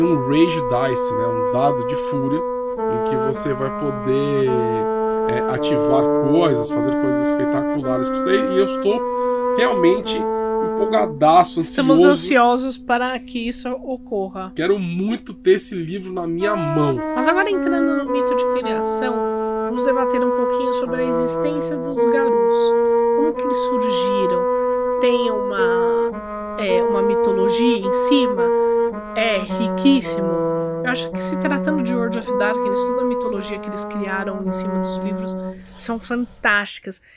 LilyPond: \new Staff \with { instrumentName = "bassoon" } { \time 4/4 \tempo 4 = 54 b2~ b8 a8 gis4 | a4 d4 d'4 c'4 | b4 a4 b2~ | b2~ b8. e'8 dis'8 cis'16~ |
cis'16 b8 a4 b4 e4 ais16~ | ais4 b2 ais8 gis8 | ais4 b8 ais8 gis8 fis8 e4 | fis4 b4 gis4 fis4 | }